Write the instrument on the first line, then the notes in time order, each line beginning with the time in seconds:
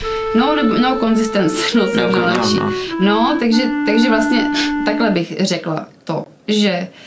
clarinet
0.02 A4
1.72 A#4
2.29 F#4
2.87 E4
3.50 D4